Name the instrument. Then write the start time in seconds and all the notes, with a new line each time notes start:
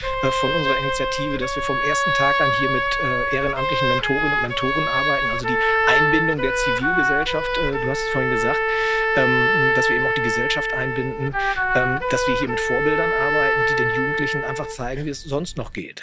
oboe
0.02 C5
1.40 C#5
3.56 C5
4.02 G#4
4.49 C#5
5.43 A4
6.38 B4
6.81 F#4
7.26 B4
7.72 A4
11.32 G4
11.55 F#4
12.00 B4
12.47 A4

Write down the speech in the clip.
äh, von unserer Initiative, dass wir vom ersten Tag an hier mit äh, ehrenamtlichen Mentorinnen und Mentoren arbeiten. Also die Einbindung der Zivilgesellschaft. Äh, du hast es vorhin gesagt, ähm, dass wir eben auch die Gesellschaft einbinden, ähm, dass wir hier mit Vorbildern arbeiten, die den Jugendlichen einfach zeigen, wie es sonst noch geht.